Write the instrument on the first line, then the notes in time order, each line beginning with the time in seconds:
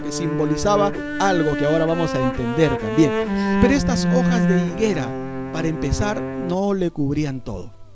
cello
0.00 D3
0.95 D4
1.88 C4
2.34 A#3
2.80 A3
3.26 G3
3.73 F3
4.69 C3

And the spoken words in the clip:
Que simbolizaba algo que ahora vamos a entender también. Pero estas hojas de higuera, para empezar, no le cubrían todo.